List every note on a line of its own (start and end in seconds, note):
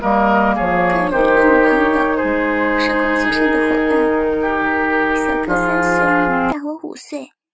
0.00 0.57 G3
0.00 1.09 A#3
0.00 0.55 A#4
0.00 0.55 D#5
0.55 1.12 F3
0.55 1.10 G#4
0.55 1.10 C#5
1.10 2.21 D#3
1.10 6.03 D#4
1.10 2.16 G4
1.10 1.65 C5
1.65 2.16 C#5
2.16 4.35 G#4
2.16 3.25 C5
2.23 3.29 G#3
3.29 5.47 D#3
3.29 5.45 A#4
4.41 5.47 G4
5.45 6.52 F3
5.45 6.52 F4
5.45 6.52 G#4
6.03 6.28 D4
6.28 6.52 C4